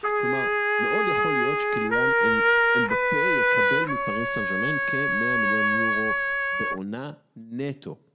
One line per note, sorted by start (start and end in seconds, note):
0.03 1.90 G#4
1.90 2.87 A#4
2.89 3.86 B4
3.87 6.77 C#5